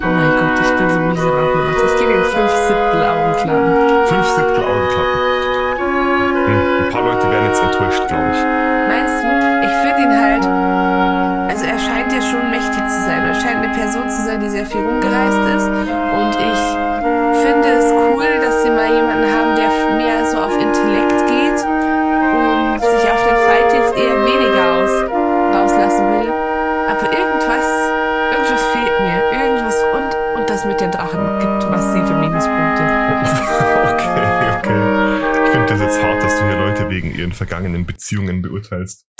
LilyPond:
<<
  \new Staff \with { instrumentName = "flute" } { \time 4/4 \tempo 4 = 52 b'4 dis''4 f''4 fis''4 | gis''2 fis''2 | f''4 fis''4 dis''2~ | dis''4.~ dis''16 f''2 g''16~ |
g''4.~ g''16 gis''4 g''4 f''16~ | f''8. dis''4 f''4 g''4~ g''16~ | g''2. dis''4~ | dis''2 cis''4 c''4 | }
  \new Staff \with { instrumentName = "oboe" } { \time 4/4 fis'4 b'2 ais'4 | dis''4 cis''8 b'8 ais'4 gis'4~ | gis'4 ais'4 gis'2~ | gis'8. ais'4 c''4 ais'4~ ais'16~ |
ais'2.~ ais'16 c''8 d''16~ | d''8. c''4 ais'2~ ais'16~ | ais'1 | gis'4 g'8 gis'8 ais'8 g'8 gis'4 | }
  \new Staff \with { instrumentName = "clarinet" } { \time 4/4 dis'4 fis'4 gis'4 cis'8 fis'8~ | fis'4 f'4 fis'4 dis'4 | cis'2 c'2~ | c'8. dis'2 d'4 dis'16~ |
dis'4.~ dis'16 f'4 dis'4 ais'16~ | ais'16 gis'8 g'4 f'4 dis'4~ dis'16~ | dis'2.~ dis'8 cis'8 | c'4 ais4 dis'2 | }
  \new Staff \with { instrumentName = "bassoon" } { \time 4/4 b,4 b8 ais8 gis4 ais4 | b4 cis'4 dis'4 c'4 | cis'4 fis4 gis2~ | gis4 g8. gis4 ais4 dis16~ |
dis8. dis'4 d'4 dis'4 ais16~ | ais8. c'4 d'4 dis'4~ dis'16~ | dis'4 dis2 g4 | gis4 dis8 f8 g8 dis8 gis4 | }
>>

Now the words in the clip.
Oh mein Gott, ich bin so miserable. Warte, ich gebe ihm fünf Siebtel Augenklappen. fünf Siebtel Augenklappen. Hm, ein paar Leute werden jetzt enttäuscht, glaube ich. Meinst du? Ich finde ihn halt. Also er scheint ja schon mächtig zu sein. Er scheint eine Person zu sein, die sehr viel rumgereist ist. Und ich finde es cool, dass sie mal jemanden haben, der mehr so auf Intellekt geht und sich auf den Fight jetzt eher weniger aus, rauslassen würde. Aber irgendwas, irgendwas fehlt mir. Irgendwas und, und das mit den Drachen gibt massive Minuspunkte. okay, okay. Ich finde das jetzt hart, dass du hier Leute wegen ihren vergangenen Beziehungen beurteilst.